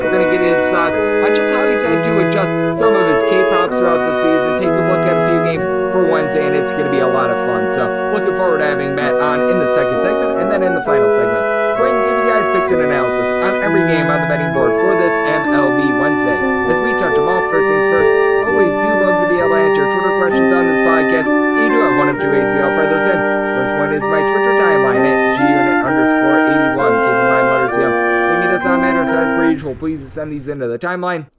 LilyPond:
<<
  \new Staff \with { instrumentName = "clarinet" } { \time 4/4 \tempo 4 = 65 b'2. cis''4 | dis''4 e''4 cis''2~ | cis''4.~ cis''16 dis''4. e''16 fis''16 e''16~ | e''4.~ e''16 dis''4 gis''4~ gis''16 |
a''2. ais''4 | a''4 ais''4 a''2 | g''2 ais''4 a''4 | g''4 f''4 g''2 | }
  \new Staff \with { instrumentName = "trumpet" } { \time 4/4 fis'4 gis'2 a'8 gis'8 | fis'4 gis'4 fis'2~ | fis'2.~ fis'8. b'16~ | b'8. cis''4 b'2 cis''16~ |
cis''8. d''2.~ d''16~ | d''2 dis''4 d''8 c''8 | ais'2 d''4 dis''8 f''8 | ais'4 c''4 d''4 c''8 ais'8 | }
  \new Staff \with { instrumentName = "horn" } { \time 4/4 dis'2 e'2 | b2 ais2~ | ais4.~ ais16 b4 cis'4 gis'16~ | gis'8. fis'2 e'4~ e'16~ |
e'8. fis'2~ fis'16 g'4 | d'4 g'2 fis'4 | d'2 g'4. f'8 | dis'4 c'4 f'4 e'4 | }
  \new Staff \with { instrumentName = "tuba" } { \time 4/4 b4 gis4 e4 a4 | b4 e4 fis2~ | fis4.~ fis16 b4 ais4 gis16~ | gis8. ais4 b4 e4 a16~ |
a8. d'4 c'16 b8 a8 g8 a8 | g8 fis8 g4 c'4 d'4 | g2. c'8 d'8 | dis'4 a4 ais4 c'4 | }
>>